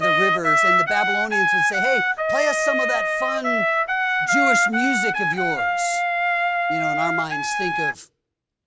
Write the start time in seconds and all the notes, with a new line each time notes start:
0.00 D#5
0.43 E5
0.86 F#5
1.30 G#5
1.73 F#5
2.17 D#5
3.43 E5
3.87 F#5
4.27 F5
4.72 F#5
5.14 G#5
5.36 F#5
5.57 F5
7.29 G#5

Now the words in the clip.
the rivers, and the Babylonians would say, Hey, play us some of that fun Jewish music of yours. You know, in our minds, think of